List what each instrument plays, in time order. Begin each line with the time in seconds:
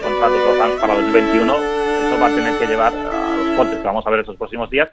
0.00 cello B3, viola F#4, violin B4 D5
0.77 cello C#4, viola E4, violin A4 E5
1.54 viola D4, cello D4, violin F#5
3.10 cello C#4, viola E4, violin E5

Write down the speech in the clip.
contratos los Rams para 2021, eso va a tener que llevar a los cortes que vamos a ver estos próximos días,